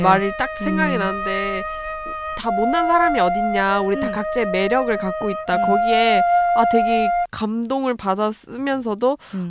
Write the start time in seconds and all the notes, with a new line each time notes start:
0.00 D#5
2.43 F5
3.66 D#5
5.45 F5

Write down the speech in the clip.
말이 딱 생각이 음. 나는데 다 못난 사람이 어딨냐 우리 다 음. 각자의 매력을 갖고 있다 음. 거기에 아 되게 감동을 받았으면서도 음.